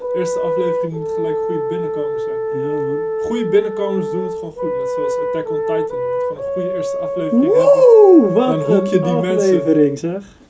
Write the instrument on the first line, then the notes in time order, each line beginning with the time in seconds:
horn
0.00 B4
0.92 A4
4.55 B4
5.45 A4
5.89 B4
6.36 C#5